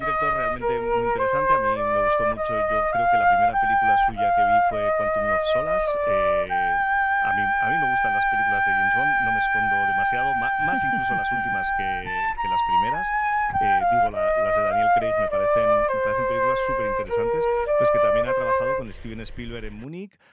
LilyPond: \new Staff \with { instrumentName = "flute" } { \time 4/4 \tempo 4 = 102 dis''4 ais'4 c''4 d''4 | dis''4 f''4 g''4 f''4 | dis''2 d''4 g''4~ | g''1~ |
g''1~ | g''8 a''8 ais''4 gis''4 g''8 f''8 | dis''4 f''8 dis''8 d''4 c''4~ | c''4 ais'4 d''4 c''4 | }